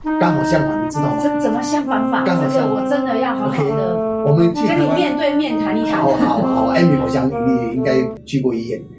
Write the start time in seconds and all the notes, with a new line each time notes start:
0.04 D#4
0.91 D4
1.83 C4
3.64 A3
4.53 D4
5.45 D#4
6.38 C4
7.29 A#3
7.73 A3